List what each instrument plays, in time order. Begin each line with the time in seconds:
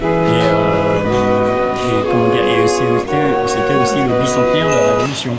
0.00 tuba E3, saxophone G#4, violin B4, flute E5
1.02 tuba B3, saxophone F#4, flute D#5
2.02 saxophone F4, violin G#4, flute C#5
3.04 tuba A#3, saxophone F#4, violin C#5, flute F#5
4.07 tuba B3, violin B4, flute D#5
4.58 saxophone G#4